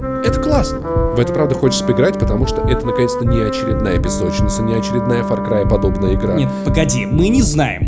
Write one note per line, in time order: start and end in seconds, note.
0.00 0.81 C4
0.81 1.21 E3
1.21 1.61 F3
1.62 2.41 G3
2.41 2.82 A3
2.82 3.23 B3
3.25 4.02 C4
4.02 7.46 G3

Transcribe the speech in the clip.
это классно. В это правда хочется поиграть, потому что это наконец-то не очередная песочница, не очередная Far Cry подобная игра. Нет, погоди, мы не знаем.